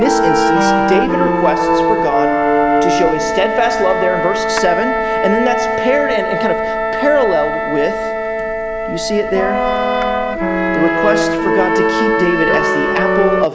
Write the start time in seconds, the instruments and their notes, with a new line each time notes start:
0.00 bassoon A3, clarinet E4, oboe A#4, flute G5
0.53 bassoon G3
1.05 bassoon F3, oboe A4, flute A5
1.55 bassoon E3
2.09 bassoon D3, clarinet D4, flute F5
3.12 bassoon A3, clarinet C#4, flute E5
9.32 bassoon G#3, clarinet B3, oboe B4
10.35 bassoon F#3, clarinet E4, oboe G#4
10.91 bassoon E3
11.37 bassoon A3, oboe A4, flute C#5
12.45 bassoon G#3, clarinet F#4
12.94 bassoon F#3, flute D5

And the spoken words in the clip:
this instance, David requests for God to show his steadfast love there in verse 7, and then that's paired and, and kind of paralleled with do you see it there? The request for God to keep David as the apple of